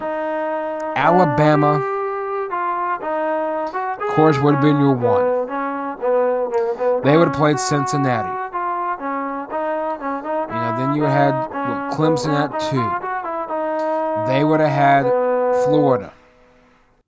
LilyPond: \new Staff \with { instrumentName = "trombone" } { \time 4/4 \tempo 4 = 120 dis'2 d'4 g'4~ | g'4 f'4 dis'4. fis'8 | gis'4 cis'4 b4 cis'4 | b4 ais8 b8 cis'4 fis'4~ |
fis'4 f'4 cis'4 dis'4 | cis'8 dis'8 e'4 dis'4 cis'4 | b8 cis'8 dis'8 f'8 fis'8 e'8 dis'4~ | dis'2 b2 | }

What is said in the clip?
Alabama, of course, would have been your one. They would have played Cincinnati. You know, then you had what Clemson at two they would have had Florida.